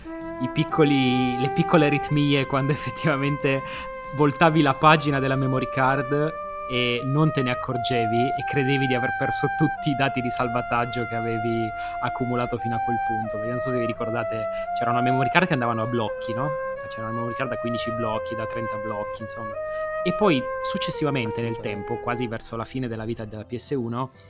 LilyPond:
\new Staff \with { instrumentName = "flute" } { \time 4/4 \tempo 4 = 86 e'4 g'2 c''4~ | c''2. d''4~ | d''2 dis''4 f''4 | g''2 f''2~ |
f''2 g''4 dis''4 | e''4 f''4 cis''4 c''4 | cis''4 dis''4 c''4. cis''8 | dis''4 c''4 ais'4 gis'4 | }